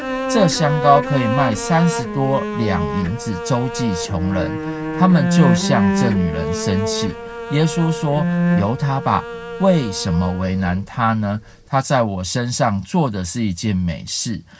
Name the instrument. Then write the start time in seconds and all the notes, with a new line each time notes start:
cello
0.00 C4
0.55 B3
1.04 C4
1.53 A#3
2.03 G#3
3.06 A#3
4.08 D#3
5.11 F3
5.60 G3
6.13 A3
7.10 A#3
8.15 F3
8.63 A#3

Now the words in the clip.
这香膏可以卖三十多两银子，周济穷人。他们就向这女人生气。耶稣说：“由她吧，为什么为难她呢？她在我身上做的是一件美事，